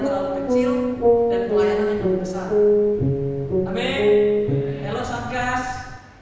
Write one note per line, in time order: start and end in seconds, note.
0.00 0.47 C#4
0.47 0.97 B3
1.01 1.48 A#3
1.48 1.97 G#3
2.02 2.48 F#3
2.48 2.98 G#3
3.00 3.49 C#3
3.50 3.97 F#3
3.97 4.46 G#3
4.47 4.97 C#3